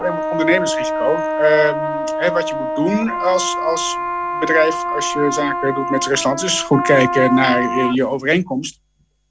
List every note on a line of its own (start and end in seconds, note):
0.00 3.06 D#4
3.06 6.11 F4
6.11 6.72 E4
6.72 7.94 F4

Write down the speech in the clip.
En wat ondernemingsrisico, ehm, hè, wat je moet doen als, als bedrijf, als je zaken doet met Rusland, is goed kijken naar eh, je overeenkomst.